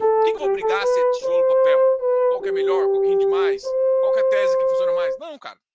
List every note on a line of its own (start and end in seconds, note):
0.00 0.40 A4
0.40 0.60 G4
0.61 0.80 A4
0.80 1.20 B4
1.21 1.99 C5
1.99 2.39 B4
2.40 3.60 G4
3.63 5.20 C5